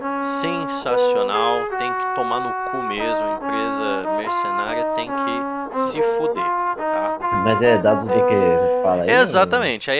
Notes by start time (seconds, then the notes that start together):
0.00 C#4
0.88 B3
1.33 G#4
1.70 F#4
2.98 D#4
3.40 C#4
4.03 D#4
4.25 F4
4.67 D#4
5.06 C#4
5.72 C4
5.94 A#3
6.35 F4
6.78 D#4
7.21 F4
7.64 D#4
7.84 C#4
8.07 B3